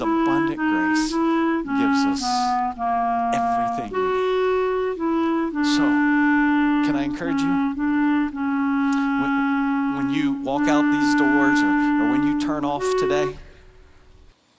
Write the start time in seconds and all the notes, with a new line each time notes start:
0.00 E4
0.54 D#4
1.08 E4
1.63 C#4
2.18 B3
2.76 A#3
3.91 F#4
4.96 E4
5.52 D4
7.21 C#4
7.74 D4
8.32 C#4
10.52 D4
12.76 F#4